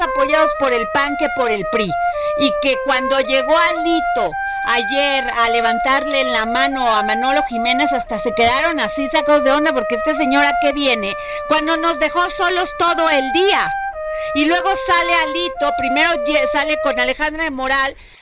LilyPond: \new Staff \with { instrumentName = "flute" } { \time 4/4 \tempo 4 = 112 c''8 d''8 dis''4 f''4 dis''8 f''8 | d''4 c''4 dis''4 f''4 | g''2 f''4 dis''4 | f''8 g''16 gis''16 g''4 f''4 dis''4~ |
dis''4 d''4 dis''4 f''4 | d''1 | g''2 dis''4 c''4~ | c''4 f''4 d''4 dis''4 | }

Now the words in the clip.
apoyados por el PAN que por el PRI y que cuando llegó Alito ayer a levantarle la mano a Manolo Jiménez hasta se quedaron así sacados de onda porque este señor a viene cuando nos dejó solos todo el día. Y luego sale Alito, primero sale con Alejandra de Moral